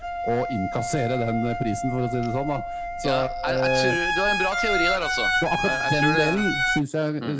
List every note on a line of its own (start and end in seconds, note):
0.00 3.63 F5
3.63 4.51 G#5
4.51 4.97 F5
5.01 5.45 F#5
5.45 6.36 G#5
6.36 6.80 F#5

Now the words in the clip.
å innkassere den prisen, for å si det sånn. da. Så, ja, jeg, jeg eh, tror, du har en bra teori der, altså. akkurat den delen syns jeg, Mm.